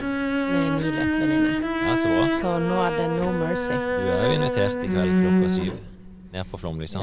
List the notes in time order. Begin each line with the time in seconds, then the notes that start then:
0.00 C#4
0.81 D#4
1.62 E4
2.41 A#3
3.25 B3
4.86 F#3